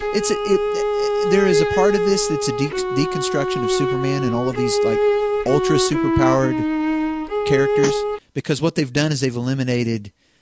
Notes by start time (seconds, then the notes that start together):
0.00 G#4
2.71 F#4
4.55 G#4
5.46 F#4
5.93 E4
6.39 D#4
7.29 G#4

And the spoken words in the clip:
It's a. It, there is a part of this that's a de- deconstruction of Superman and all of these like ultra superpowered characters because what they've done is they've eliminated